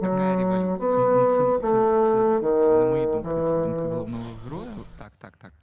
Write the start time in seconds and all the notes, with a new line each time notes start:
0.00 F#3
0.79 B3
1.61 A3
2.40 D#3
3.23 E3